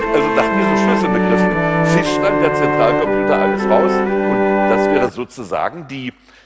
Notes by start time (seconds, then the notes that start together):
0.00 A3 E4 A4 C5
0.50 G3
1.00 F#3 D4 D5
1.53 E3
2.03 D3 F#4 C5
3.03 G3 G4 B4
3.57 C4 F#4 A4
4.05 D4 G4 B4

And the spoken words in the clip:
Also nach diesen Schlüsselbegriffen fischt dann der Zentralcomputer alles raus und das wäre sozusagen die